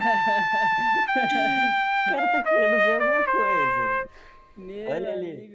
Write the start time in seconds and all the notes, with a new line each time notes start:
0.00 A5
1.07 G5
2.17 F5
2.44 D#5
2.99 D5
3.26 C5